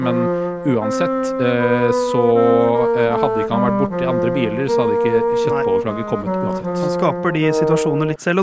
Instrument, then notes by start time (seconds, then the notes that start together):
bassoon
0.00 F3
0.80 C4
1.57 B3
2.34 C4
2.72 A#3
3.08 A3
3.50 G3
3.89 F3
4.66 A#3
5.86 G#3
6.24 F#3
6.62 F3
7.39 D#3